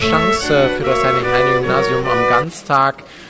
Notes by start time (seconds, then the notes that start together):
0.00 A3 A4 C#5 E5
0.39 D4 F#4 F#5
0.62 B4
0.80 A#3 C#5 E5
1.22 B3 B4 D5
1.61 F#3 A#4 C#5
2.03 B3 B4 D5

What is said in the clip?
Chance äh, für das Heinrich-Heine-Gymnasium am Ganztag